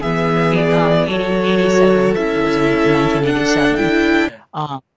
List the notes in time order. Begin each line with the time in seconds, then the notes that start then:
0.00 E3 B3 G#4 E5
0.55 D5
1.06 F#3 F#4 A4 C#5
2.14 C#4 E4 E5
3.23 D4 F#5
3.75 E4 G5